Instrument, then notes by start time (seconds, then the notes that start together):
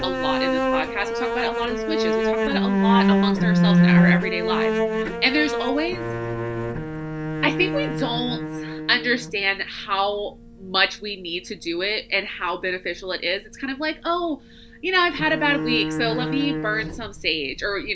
cello
0.00 C4
0.84 A#3
1.68 A3
2.50 G3
3.39 F3
4.21 A3
5.08 A#3
5.92 A#2
6.74 D#3
9.28 A#3
15.19 D#3